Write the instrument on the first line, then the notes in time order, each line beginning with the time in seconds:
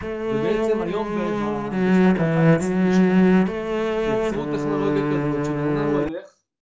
cello
0.01 A3
0.86 G#3
1.71 F#3
2.17 E3
2.60 F#3
3.46 A3
4.34 D3